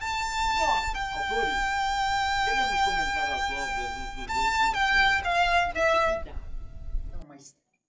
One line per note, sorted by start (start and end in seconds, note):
0.00 0.94 A5
0.94 4.27 G5
4.28 4.73 A5
4.73 5.21 G5
5.24 5.72 F5
5.74 6.22 E5